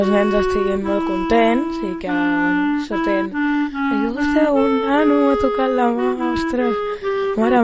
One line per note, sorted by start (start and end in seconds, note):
0.00 0.81 F#4
0.81 2.04 E4
2.05 2.87 D4
2.88 3.29 E4
3.30 3.70 D4
3.70 4.11 C#4
4.13 4.52 D4
4.52 4.93 A4
4.93 5.94 G#4
5.94 6.15 F#4
6.16 6.56 E4
6.56 6.97 G#4
7.01 7.38 G4
7.38 7.57 F#4